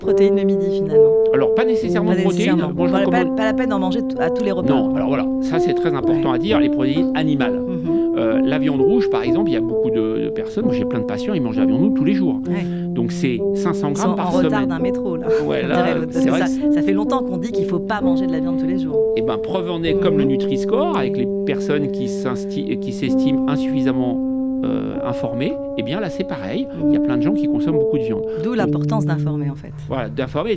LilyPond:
\new Staff \with { instrumentName = "tuba" } { \time 4/4 \tempo 4 = 65 g4 a4 f4 c'4~ | c'8 b8 c'4 f'8 e'8 d'8 c'8 | b8 e'8 c'8 g'8 e'8 a4 b8~ | b8 c'4 f4 g4 c'8 |
b8 a8 b8 c'8 d'8 b8 g8 c'8~ | c'8 a4 g2~ g8~ | g4 c'2 cis'4~ | cis'4 d'4 a4 d4 | }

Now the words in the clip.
protéines le midi finalement Alors pas nécessairement de protéines. pas, la peine d'en manger à tous les repas. Non, alors voilà, ça c'est très important à dire, les protéines animales. Mhm. Euh, la viande rouge par exemple, il y a beaucoup de, personnes, moi j'ai plein de patients, ils mangent de la viande rouge tous les jours. Donc c'est 500 grammes par semaine. en retard d'un métro là. ça, fait longtemps qu'on dit qu'il ne faut pas manger de la viande tous les jours. Eh bien preuve en est comme le mhm. Nutri-Score, avec les personnes qui s'estiment insuffisamment euh, informés, eh bien là c'est pareil. Il y a mhm. plein de gens qui consomment beaucoup de viande. D'où l'importance d'informer en fait. Voilà, d'informer et